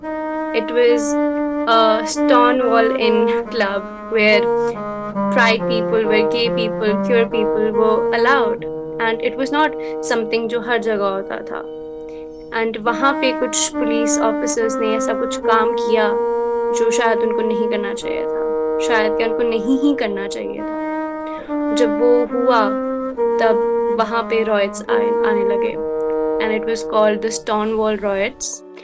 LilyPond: \new Staff \with { instrumentName = "bassoon" } { \time 4/4 \tempo 4 = 70 dis'4 d'4 dis'8 d'8 c'8 ais8 | gis4 ais8 gis8 g8 f8 dis8 f8 | g8 dis8 ais4 dis2~ | dis2. dis'4 |
d'4 c'4 ais2~ | ais4 dis2. | dis'4 d'4 c'4 ais4 | gis4 ais4 dis2 | }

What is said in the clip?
It was a Stonewall Inn club where pride people, where gay people, queer people were allowed. And it was not something जो हर जगह होता था and वहाँ पे कुछ police officers ने ऐसा कुछ काम किया जो शायद उनको नहीं करना चाहिए था शायद क्या उनको नहीं ही करना चाहिए था जब वो हुआ, तब वहाँ पे रॉयट्स आए, आने लगे। And it was called the Stonewall riots